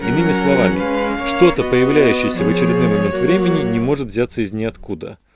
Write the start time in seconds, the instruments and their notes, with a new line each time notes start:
0.00 cello F#3, viola C#4, violin A#4 F#5
0.74 cello G#3, violin B4 F5
1.18 cello A#3, violin C#5
1.54 viola B3, cello B3, violin F#4 D#5
2.33 cello F3, violin G#4 C#5
3.11 cello F#3, viola A#3, violin F#4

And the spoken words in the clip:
Иными словами, что-то, появляющееся в очередной момент времени, не может взяться из ниоткуда.